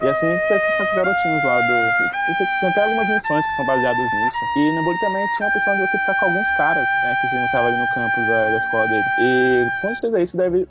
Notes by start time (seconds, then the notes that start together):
0.00 D#5
1.03 F5
2.12 G5
3.23 A5
4.33 A#5
5.40 G5